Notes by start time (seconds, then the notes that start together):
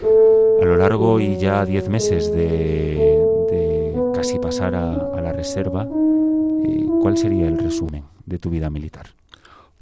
0.01 A3
0.96 F#3
1.96 G#3
2.96 A3
3.93 B3
4.92 C#4
5.90 D#4
6.87 E4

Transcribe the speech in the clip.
A lo largo y ya diez meses de, casi pasar a, la reserva, eh, ¿cuál sería el resumen de tu vida militar?